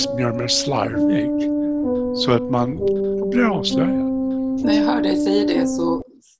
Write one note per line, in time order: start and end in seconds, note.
0.00 0.92 C#4
0.93 1.83 D4
1.83 2.75 B3
2.79 3.70 G3
3.70 4.62 C4
4.63 5.53 D4
5.53 6.00 C4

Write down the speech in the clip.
mer och mer slarvig. Så att man blir avslöjad. När jag hör dig säga det så